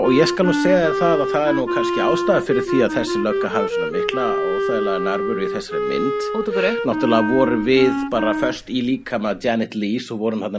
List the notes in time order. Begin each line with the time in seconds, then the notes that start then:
0.00 F4
0.39 D4
0.81 G4
1.42 E4
1.64 F4
2.46 G4
2.65 F4
2.85 D#4
3.05 F4
3.27 G4
3.49 A4
3.70 A#4
3.91 G#4
4.10 G4
5.68 G#4
6.48 A#4
6.88 D#4
7.70 C#4
8.12 D#4